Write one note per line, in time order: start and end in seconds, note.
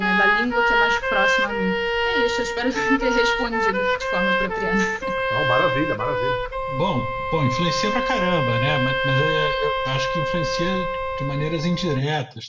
0.00 0.46 G#4
0.50 1.00 A#4
1.01 1.48 C5
1.48 2.73 A#4
2.74 2.99 A4
2.99 3.49 A#4
3.51 3.73 A4
3.73 3.98 B4
4.00 4.49 C5
4.49 4.99 A4
5.01 5.98 C5
5.98 6.48 B4
6.51 12.00 C5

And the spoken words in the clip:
né? Da língua que é mais próxima a mim. E é isso, eu espero ter respondido de forma apropriada. Não, maravilha, maravilha. Bom, bom, influencia pra caramba, né? Mas, mas é, eu acho que influencia de maneiras indiretas